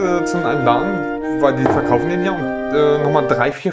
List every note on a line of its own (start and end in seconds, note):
0.00 0.60 D#4
0.00 1.18 F4
0.00 2.37 A#4
0.00 1.19 F5
0.60 1.18 D4
1.18 1.77 D#4
1.18 1.78 D#4
1.18 3.52 G5
1.78 2.37 D4
1.78 2.37 F4
2.38 2.97 C4
2.38 3.52 G4
2.38 2.97 D#5
2.97 3.52 A#3
2.97 3.52 D5